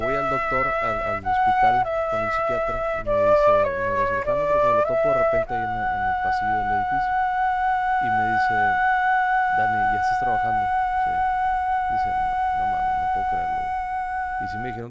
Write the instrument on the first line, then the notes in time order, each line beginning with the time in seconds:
flute
0.00 E5
1.23 F#5
1.84 E5
3.05 D5
3.64 C#5
4.25 D5
4.84 E5
5.45 F#5